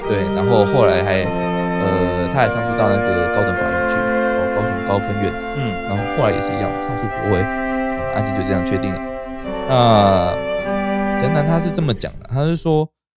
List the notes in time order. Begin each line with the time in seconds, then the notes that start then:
0.00 G3 G4 A#4 D#5
1.19 F3 C4 A4
2.36 A#3 F4 D5
3.55 A3 C4 C5
4.77 F5
5.91 B3 D4 G4
7.09 C4 E5
9.44 F#3 A4 D5
10.63 G3 B3 G4